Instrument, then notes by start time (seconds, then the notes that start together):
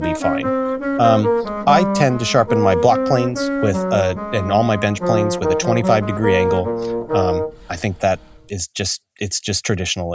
bassoon
0.00 D#4
0.20 C#4
0.41 C4
0.79 C#4
1.02 C4
1.22 A#3
1.44 G#3
1.65 G3
2.06 G#3
2.46 A#3
2.88 C4
3.34 C#4
3.72 F#3
4.15 G#3
5.00 F3
5.41 D#3
5.61 F3
5.81 F#3
5.99 G#3
6.21 A#3
6.62 A#2
7.08 D#3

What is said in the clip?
be fine. Um, I tend to sharpen my block planes with a, and all my bench planes with a 25 degree angle Um, I think that is just it's just traditional.